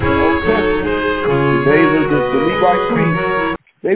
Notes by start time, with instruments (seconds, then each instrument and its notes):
0.00 double bass C#4, clarinet E4, violin G#4, oboe C#5
0.42 double bass F#3, clarinet D#4, violin A4
0.83 double bass G#3, violin G#4, oboe C5
1.26 double bass C#3, clarinet F4, oboe C#5
1.66 double bass F#3, clarinet F#4, violin A#4
2.08 double bass B3, violin B4, oboe D#5
2.30 double bass A#3
2.53 double bass G#3, clarinet G#4
2.69 double bass F#3
2.93 double bass E3, oboe C#5
3.12 double bass F#3, clarinet F#4, violin A#4
3.35 clarinet E4